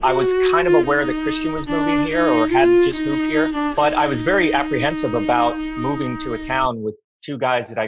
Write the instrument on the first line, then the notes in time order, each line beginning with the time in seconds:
viola
0.03 F#4
0.65 F4
0.83 D#4
1.67 D4
2.10 D#4
2.49 F4
2.92 D#4
3.53 D4
3.77 D#4